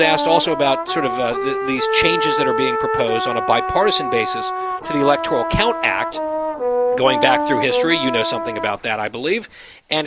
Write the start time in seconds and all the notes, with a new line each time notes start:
0.00 D4
0.44 E4
0.87 F#4
1.32 G4
1.77 A4
3.06 F#4
4.83 E4
6.14 D#4
6.58 B3
7.02 D4
7.67 B3
7.88 E4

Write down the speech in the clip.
asked also about sort of uh, the, these changes that are being proposed on a bipartisan basis to the Electoral Count Act. Going back through history, you know something about that, I believe. And